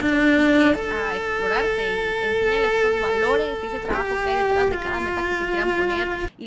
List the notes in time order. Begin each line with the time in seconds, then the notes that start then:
0.00 D4
0.74 A4
3.93 G4
4.71 F4